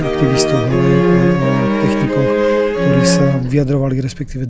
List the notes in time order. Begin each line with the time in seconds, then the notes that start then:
0.00 D#3 A#3 G4 D#5
0.69 F3 F4 G#4 C#5
1.40 G3 D#4 A#4
2.06 G#3 G#4 C5
2.73 F3 C#4 C#5